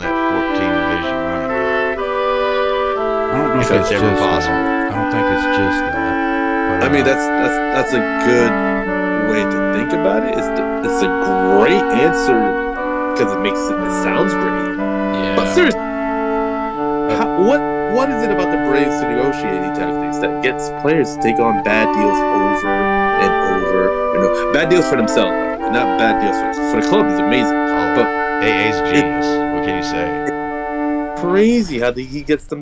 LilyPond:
<<
  \new Staff \with { instrumentName = "flute" } { \time 4/4 \tempo 4 = 61 b'4 e''4 d''4 e''4 | fis''4 g''2 fis''4 | e''4 d''4 e''4 fis''4~ | fis''4 d''2 e''4~ |
e''4 fis''2.~ | fis''4. g''8 a''4 g''4 | d''4 e''4 g''4 fis''4~ | fis''1 | }
  \new Staff \with { instrumentName = "oboe" } { \time 4/4 g'4. a'8 b'4 e'4 | a'4 b'4 a'2~ | a'2~ a'8 g'8 fis'4~ | fis'2 a'4 b'4 |
a'1~ | a'2 d''2~ | d''4 g'8 a'8 ais'8 a'4.~ | a'1 | }
  \new Staff \with { instrumentName = "clarinet" } { \time 4/4 e'4. fis'8 g'2 | fis'8 e'8 d'4 e'4 d'4 | cis'4 d'4. cis'4.~ | cis'4 d'2. |
cis'4 d'2.~ | d'2 fis'4 g'4~ | g'8 f'8 dis'4 e'4 d'4~ | d'1 | }
  \new Staff \with { instrumentName = "bassoon" } { \time 4/4 e'8 d'8 c'4 b4 a4 | d'8 cis'8 b4 cis'4 d'4 | a8 g8 fis8 g8 a4 ais4~ | ais4 b4 fis4 g4 |
a4 d2.~ | d2 d'4 g8 a8 | b4 c'4 cis'4 d'4~ | d'4 d2 d'4 | }
>>